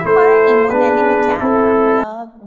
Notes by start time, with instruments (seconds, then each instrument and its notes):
0.00 tuba A3, trombone E4, horn A4, trumpet C5
0.70 tuba B3, trombone D4, horn G#4, trumpet B4
1.38 tuba C4, trombone E4, horn A4, trumpet A4